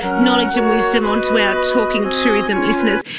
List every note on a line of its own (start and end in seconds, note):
0.00 0.51 F#3
0.00 0.53 C#4
0.00 0.50 A#4
0.00 1.00 F#5
0.51 1.01 A#3
0.51 2.51 F#4
0.51 1.01 C#5
1.01 2.02 B3
1.01 2.00 B4
1.01 2.03 D#5
2.00 2.50 C4
2.00 2.50 D#5
2.00 3.01 G#5
2.50 3.00 C#4
2.50 3.01 F4
2.50 2.76 C#5
2.78 3.01 B4